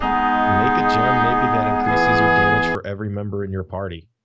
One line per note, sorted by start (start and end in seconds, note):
0.00 1.86 G#3
0.00 2.75 B3
0.00 1.83 D#4
0.00 2.75 G#4
1.85 2.75 E3
1.85 2.75 G#4